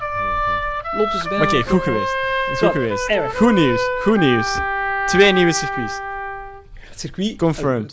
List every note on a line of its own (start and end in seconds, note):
0.00 0.83 D5
0.83 1.24 E5
1.24 1.66 D5
1.66 2.89 C5
2.89 3.09 B4
3.12 3.33 A4
3.33 4.15 B4
4.15 6.65 G4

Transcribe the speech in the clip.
Goed. Lotus bijna... Oké, goed geweest. Goed geweest. Anyway. Goed nieuws. Goed nieuws. Twee nieuwe circuits. Het circuit... Confirmed.